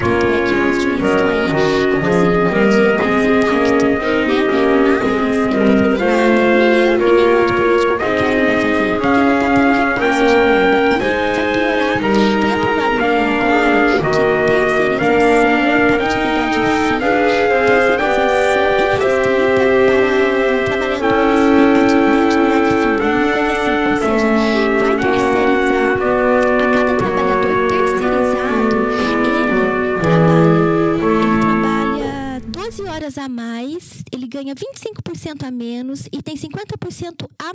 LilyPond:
<<
  \new Staff \with { instrumentName = "trumpet" } { \time 4/4 \tempo 4 = 60 cis''4 dis''2.~ | dis''2 f''4 cis''4 | dis''4 f''4 g''4 gis''4 | ais''4 f''4 dis''4 f''4 |
g''4 f''4 g''4 e''4~ | e''4 g''2 fis''4 | e''4 fis''4 d''4 cis''4 | d''2. cis''4 | }
  \new Staff \with { instrumentName = "clarinet" } { \time 4/4 f'4 ais'8 fis'8 gis'8 ais'8 gis'4 | ais'16 g'8. gis'8 ais'8 c''4 ais'4 | gis'2 ais'4 c''4 | ais'4. gis'8 fis'4 ais'4~ |
ais'8 a'8 b'8 c''8 d''4 c''4~ | c''4 a'2.~ | a'8 g'8 fis'2.~ | fis'4 e'8 fis'8 gis'4 a'4 | }
  \new Staff \with { instrumentName = "viola" } { \time 4/4 cis'2~ cis'8 ais8 c'8 cis'8 | dis'8 cis'8 c'4 f'2 | dis'4 cis'2 dis'4~ | dis'4 d'4 ais4 d'4 |
dis'4 gis'4 g'2~ | g'4 e'2 d'4 | cis'2 b4 ais4 | b2 e'2 | }
  \new Staff \with { instrumentName = "double bass" } { \time 4/4 ais8 gis8 fis8 dis8 f8 g8 gis8 ais8 | c'8 ais8 gis8 g8 a4 ais4 | c'4 cis'4 ais4 gis4 | g8 gis8 ais4 dis4 ais4 |
dis'4 d'8 c'8 b4 c'4~ | c'4 cis'2 d'4 | a4 ais4 b4 fis4 | b8 a8 gis8 fis8 e4 a4 | }
>>